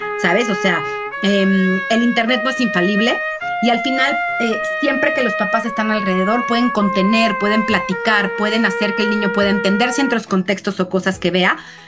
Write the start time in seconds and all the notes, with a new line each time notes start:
0.00 G#4
1.11 C#5
2.26 D#5
3.40 F5
4.51 D#5
5.64 C#5
6.79 C5
7.91 A#4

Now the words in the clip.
¿Sabes? O sea, eh, el Internet no es infalible. Y al final, eh, siempre que los papás están alrededor, pueden contener, pueden platicar, pueden hacer que el niño pueda entender ciertos contextos o cosas que vea,